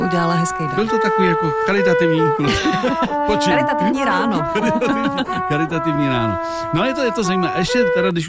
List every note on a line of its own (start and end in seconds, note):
0.00 0.86 F#4
0.86 1.74 A4
1.76 2.17 B4
2.17 2.39 A4
2.41 2.62 G4
2.62 2.84 F#4
2.85 3.07 E4
3.08 3.94 D4
3.94 4.37 C#4
4.37 4.58 E4
4.60 4.81 D#4
4.81 5.25 C#4
5.26 5.70 F#4
5.71 7.23 E4
7.23 7.67 F#4
7.67 8.11 B4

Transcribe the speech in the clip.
udělala hezký den. Byl to takový jako charitativní počin. charitativní ráno. charitativní, charitativní ráno. No je to, je to zajímavé. A ještě teda, když